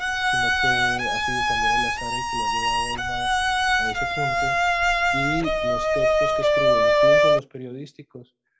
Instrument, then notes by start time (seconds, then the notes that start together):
violin
0.00 F#5
0.98 G#5
1.97 A#5
2.97 F#5
3.94 F5
5.44 D#5
6.42 D5